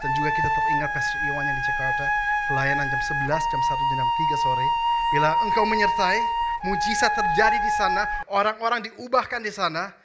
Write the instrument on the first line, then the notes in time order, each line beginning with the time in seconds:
flute
0.00 A5
0.81 G#5
3.30 A#5
6.60 G#5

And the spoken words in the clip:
Dan juga kita teringat Pastor Iwan yang di Jakarta. Pelayanan jam 11, jam 1, jam 3 sore. Bila Engkau menyertai, mujizat terjadi di sana. Orang-orang diubahkan di sana.